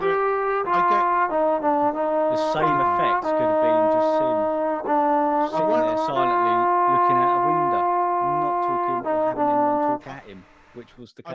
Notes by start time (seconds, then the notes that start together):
0.00 G4
0.65 F4
1.29 D#4
1.61 D4
1.94 D#4
2.60 F4
3.23 D#4
4.86 D4
5.51 D#4
6.15 F4
9.04 D#4
9.35 D4